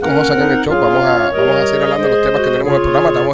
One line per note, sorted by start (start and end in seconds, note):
0.00 0.33 A#3
0.00 0.35 C#4
0.00 0.66 A#4
0.00 0.66 F#5
0.33 0.66 C4
0.33 0.67 D#4
0.67 1.34 C#4
0.67 1.31 F4
0.67 1.00 G#4
0.67 1.32 F5
1.00 1.98 C#5
1.31 1.96 G3
1.31 1.97 A#4
1.31 2.63 D#5
1.96 2.62 G#3
1.96 2.32 G#4
1.96 2.63 C5
2.34 2.65 F#4
2.62 3.28 C#3
2.62 3.29 F4
2.62 3.29 G#4
2.62 3.29 C#5